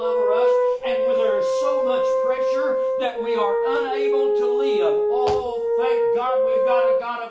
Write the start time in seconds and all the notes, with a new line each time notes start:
0.00 B4
0.80 C5
3.14 A#4
3.87 G#4
5.45 A#4
6.26 C5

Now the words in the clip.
over us and when there is so much pressure that we are unable to live. Oh, thank God we've got a God